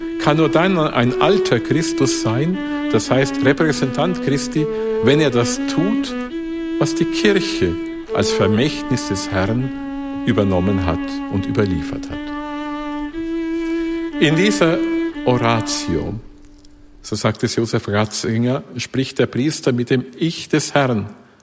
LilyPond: \new Staff \with { instrumentName = "viola" } { \time 4/4 \tempo 4 = 119 e'2 fis'4 e'4~ | e'4 d'4 cis'4 b4~ | b4 a4. b8 cis'4 | b8 e'2.~ e'8 |
a4 d'2 cis'4~ | cis'1 | d'2 e'2 | d'4 e'4 d'2 | }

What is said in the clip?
kann nur dann ein alter Christus sein, das heißt Repräsentant Christi, wenn er das tut, was die Kirche als Vermächtnis des Herrn übernommen hat und überliefert hat. In dieser Oratio so sagt es Josef Ratzinger, spricht der Priester mit dem Ich des Herrn.